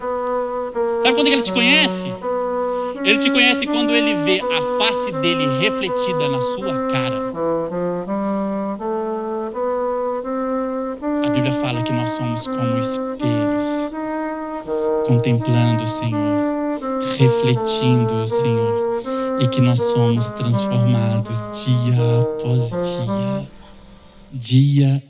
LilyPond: \new Staff \with { instrumentName = "bassoon" } { \time 4/4 \tempo 4 = 82 b4 ais4 fis4 b4 | cis'4 d'4 b4 c'4 | b4 c'4 e8 f8 g4 | a4 b4 c'4 d'4 |
dis'4 c'4 d'4 dis'4 | dis4 dis'4 d'4 c'8 ais8 | a4 ais4 c'4 ais8 gis8 | g4 gis4 dis4 f8 g8 | }